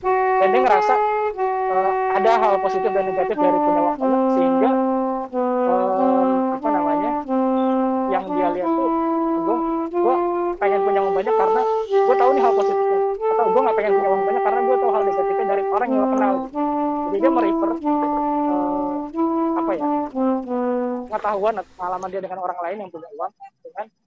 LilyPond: \new Staff \with { instrumentName = "saxophone" } { \time 4/4 \tempo 4 = 91 fis'4 gis'4 fis'2~ | fis'4 d'4 c'2 | b4 c'4 d'4 c'4~ | c'8 d'8 e'2 f'4 |
g'4 a'4 g'2 | a'4 g'2. | c'4 d'4 e'4 d'4~ | d'4 e'4 d'8 c'8 b4 | }